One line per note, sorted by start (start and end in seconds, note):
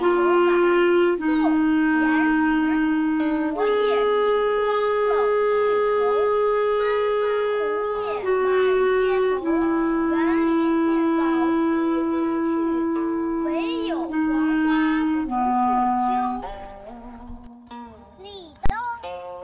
0.00 1.17 F4
1.17 3.52 D#4
3.55 8.22 G#4
8.22 9.40 F#4
9.41 14.09 E4
14.09 15.26 D#4
15.26 16.44 B3